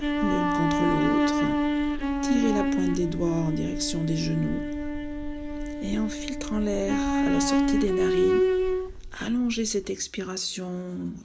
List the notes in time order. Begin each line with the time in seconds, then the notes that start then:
0.00 D4
2.00 C#4
2.98 D4
6.86 C#4
7.88 F#4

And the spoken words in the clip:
l'une contre l'autre. Tirez la pointe des doigts en direction des genoux et en filtrant l'air à la sortie des narines, allongez cette expiration